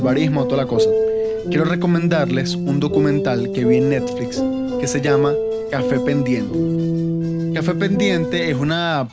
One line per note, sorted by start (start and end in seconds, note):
0.00 0.35 C4
0.35 0.71 B3
0.73 1.44 A3
1.44 2.88 F3
2.89 3.61 G3
3.61 3.97 A3
3.97 4.33 B3
4.35 4.69 C4
4.69 5.03 B3
5.03 5.76 A3
5.76 6.49 B3
6.50 7.93 E3
7.93 8.65 B3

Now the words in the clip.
barismo, toda la cosa? Quiero recomendarles un documental que vi en Netflix que se llama Café Pendiente. Café Pendiente es una